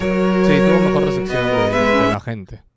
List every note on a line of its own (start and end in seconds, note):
0.00 1.27 F#3
0.00 1.71 F#4
0.00 1.28 A#4
0.00 1.25 C#5
1.28 1.71 B3
1.28 1.51 B4
1.28 1.72 D#5
1.51 1.69 A#4
1.69 2.14 G#3
1.69 1.92 B3
1.69 2.11 B4
1.69 2.14 E5
1.92 2.13 C#4